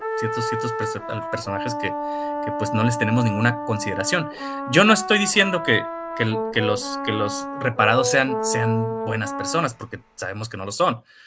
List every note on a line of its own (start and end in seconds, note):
0.00 0.97 A4
0.97 1.45 E4
1.45 4.36 D4
4.38 4.84 C#4
4.84 5.32 F#4
5.36 6.29 E4
6.29 6.53 A3
6.57 6.79 B3
6.79 7.74 C#4
7.74 8.23 B3
8.23 9.20 A3
9.20 9.68 C#4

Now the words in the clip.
Ciertos, ciertos personajes que, que, pues no les tenemos ninguna consideración. Yo no estoy diciendo que, que, los, que los reparados sean, sean buenas personas, porque sabemos que no lo son.